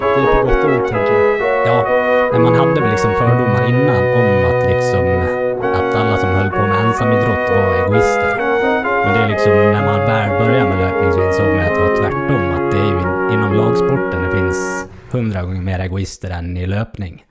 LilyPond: <<
  \new Staff \with { instrumentName = "trumpet" } { \time 4/4 \tempo 4 = 129 cis''4 fis''8 e''16 fis''16 e''2 | dis''4 cis''2 dis''4~ | dis''1 | fis''2 cis''4 dis''4~ |
dis''4 f''4 fis''4 f''4 | dis''4 f''2. | dis''2 cis''4 gis'4 | ais'4 gis'4 ais'2 | }
  \new Staff \with { instrumentName = "horn" } { \time 4/4 gis'4 fis'4 b'4 cis''4 | b'2 ais'4 b'4 | fis'1~ | fis'2 ais'4 b'4~ |
b'2 ais'4 gis'8 ais'8 | c''4 cis''4 gis'4 ais'4~ | ais'4 gis'8 fis'8 f'2 | fis'4 gis'4 fis'2 | }
  \new Staff \with { instrumentName = "trombone" } { \time 4/4 e'8 dis'8 cis'4 gis'4 fis'4~ | fis'4 gis'4 fis'2 | b1 | cis'2 fis'2~ |
fis'4 gis'4 cis'8 dis'8 f'8 fis'8 | gis'2 cis'2~ | cis'4 c'4 cis'2~ | cis'1 | }
  \new Staff \with { instrumentName = "tuba" } { \time 4/4 cis'8 b8 ais4 gis4 ais4 | b4 e4 fis4 b,4~ | b,2. b4 | ais2 fis4 b4 |
ais4 gis4 ais8 c'8 cis'4 | gis4 cis4 cis'8 c'8 ais8 gis8 | fis8 dis8 gis4 cis2 | fis4 f4 fis2 | }
>>